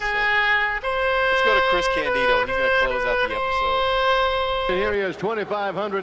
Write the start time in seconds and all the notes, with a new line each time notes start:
0.00 G#4
0.82 C5
2.04 B4
2.47 C5
2.89 B4
3.28 C5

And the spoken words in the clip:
So let's go to Chris Candido. He's gonna close out the episode. And here he is, $2,500